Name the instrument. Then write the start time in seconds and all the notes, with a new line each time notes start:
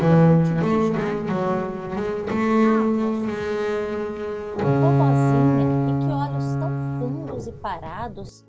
double bass
0.00 E3
0.61 A3
0.97 G#3
1.28 F#3
1.95 G#3
2.30 A3
3.27 G#3
4.62 C#3